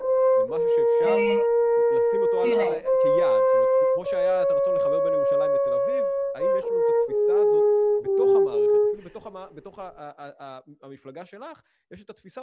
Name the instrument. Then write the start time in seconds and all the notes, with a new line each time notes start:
horn
0.00 C5
0.48 A#4
2.83 C5
4.03 C#5
6.38 C5
6.63 A#4
7.07 G#4
8.03 G4
8.50 G#4